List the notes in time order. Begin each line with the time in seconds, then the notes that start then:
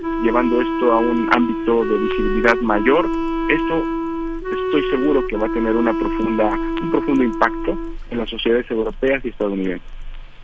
0.00 E4
1.77 F#4
2.65 E4
4.41 F#4
5.30 E4